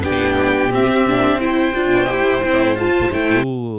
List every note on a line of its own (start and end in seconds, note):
0.00 0.68 B3
0.00 0.72 D4
0.00 1.40 G4
0.00 0.71 G5
0.70 1.72 C4
0.70 1.07 C4
0.70 1.40 E5
1.07 1.39 D4
1.39 1.73 E4
1.39 3.44 C5
1.39 2.76 G5
1.73 2.08 D4
1.73 2.07 F4
2.07 2.43 E4
2.07 2.41 G4
2.43 2.75 C4
2.43 2.77 E4
2.75 3.09 F4
2.75 3.12 F4
2.75 3.12 A5
3.11 3.44 A3
3.11 3.44 E4
3.11 3.44 G5